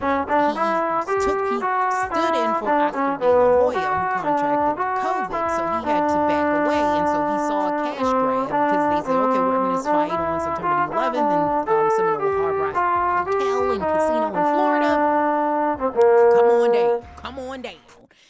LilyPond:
\new Staff \with { instrumentName = "trombone" } { \time 4/4 \tempo 4 = 113 cis'8 d'8 e'4 g'4 fis'4 | e'4 d'8 cis'8 b4 fis'4 | d'4 fis'4 e'4 d'4~ | d'2. c'4 |
d'4 c'4. d'8 e'4 | f'8 e'8 d'4 a'4 g'4 | f'4 g'4 dis'4 d'4~ | d'4.~ d'16 c'16 ais2 | }